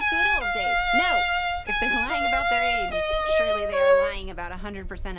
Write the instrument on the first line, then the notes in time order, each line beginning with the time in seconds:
violin
0.00 G#5
0.40 F5
1.66 G#5
2.08 F5
2.91 D#5
3.71 C#5